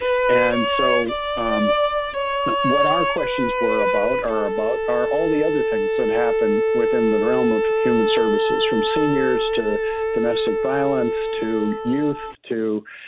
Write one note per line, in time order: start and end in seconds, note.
0.00 0.51 B4
0.51 1.05 C#5
1.08 2.13 D5
2.13 3.17 C#5
3.17 4.24 B4
4.29 12.32 A4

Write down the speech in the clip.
And so, um, what our questions were about are about are all the other things that happen within the realm of human services, from seniors to domestic violence to youth to